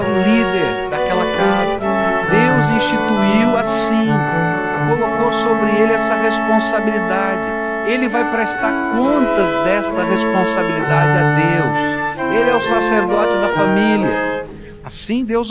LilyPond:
<<
  \new Staff \with { instrumentName = "clarinet" } { \time 4/4 \tempo 4 = 133 cis''2 d''2 | e''4 fis''2 e''4~ | e''4 fis''2 e''4~ | e''1~ |
e''2 fis''2 | e''2 cis''2 | fis''2 a''4 g''4 | a''4 d''4 g''4 c''4 | }
  \new Staff \with { instrumentName = "oboe" } { \time 4/4 ais'2 b'2 | a'2 b'2 | a'1~ | a'1~ |
a'1 | b'2 a'2~ | a'2. c''4~ | c''4 ais'2 gis'4 | }
  \new Staff \with { instrumentName = "saxophone" } { \time 4/4 fis'2. g'4 | cis'4 d'2. | cis'4 d'2 cis'4~ | cis'1~ |
cis'2 d'4 e'4~ | e'1 | d'2. e'4 | f'2 dis'2 | }
  \new Staff \with { instrumentName = "double bass" } { \time 4/4 fis2 b8 a8 g8 a8 | g8 fis8 e8 d8 b8 a8 g4 | a4 d8 e8 fis8 d8 a4~ | a1~ |
a2 d'4 cis'4 | gis2 a2 | d2 d'4 c'8 ais8 | a4 ais4 dis4 gis4 | }
>>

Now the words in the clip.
o líder daquela casa. Deus instituiu assim, colocou sobre ele essa responsabilidade. Ele vai prestar contas desta responsabilidade a Deus. Ele é o sacerdote da família. Assim Deus